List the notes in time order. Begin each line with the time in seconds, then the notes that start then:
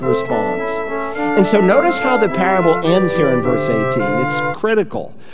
0.00 A3 C4 A4 E5
0.30 B3 D4
0.56 C#4 E4
0.87 A3 C#4
1.15 D4 F5
1.44 E5
1.71 A3 C4 F5
2.00 B3 D4
2.26 C4 E4 G4 E5
2.54 F3 F4 A4
2.84 G4 B4 D5
3.11 E3
3.42 D3 C5 E5
3.69 C3
3.98 D3 F4 F5
4.28 B4